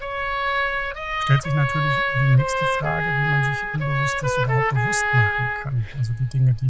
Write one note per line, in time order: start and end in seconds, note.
0.00 0.94 C#5
0.94 1.42 D#5
1.43 2.37 C#5
2.37 2.83 C5
2.83 3.78 G#4
3.80 4.23 C#5
4.23 4.46 B4
4.48 4.72 A4
4.75 5.69 G#4